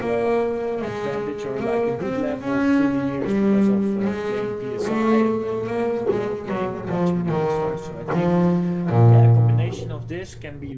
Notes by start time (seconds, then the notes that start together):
0.00 A#3
0.81 G#3
1.60 A#3
2.00 C4
2.41 C#4
3.24 G3
4.05 G#3
4.87 A3
5.66 A#3
6.10 G#3
6.48 F#3
6.89 F3
7.28 D#3
8.12 F3
8.89 A#2